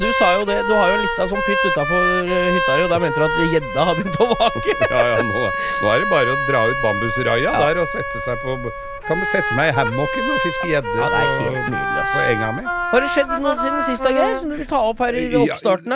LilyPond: \new Staff \with { instrumentName = "oboe" } { \time 4/4 \tempo 4 = 133 c''4 ais'2 c''4 | d''4 c''4. ais'4. | c''4 cis''2.~ | cis''1~ |
cis''1 | gis'4. ais'8 c''2 | ais'4. gis'8 g'2 | f'4. e'16 d'16 e'4 c'4 | }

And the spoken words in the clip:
du sa jo det. Du har jo en lita sånn pytt utafor hytta di, og der mente du at gjedda har begynt å vake. Ja, ja, nå, nå er det bare å dra ut bambusraia der og sette seg på Kan sette meg i hammocken og fiske gjedder Ja, det er på, helt nydelig, ass. på enga mi. Har det skjedd noe siden sist, Geir? Som du vil ta opp her i oppstarten